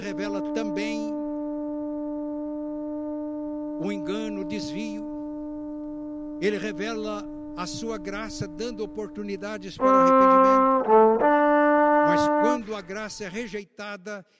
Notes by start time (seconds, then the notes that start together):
0.00 D4
9.80 C4
10.85 A3
11.20 D4